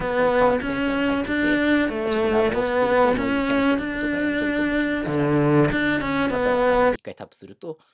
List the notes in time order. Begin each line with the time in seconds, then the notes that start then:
0.00 B3
0.61 C#4
1.27 D4
1.89 A3
2.53 B3
3.16 C#4
3.78 D4
5.06 D3
5.71 D4
6.00 C#4
6.30 B3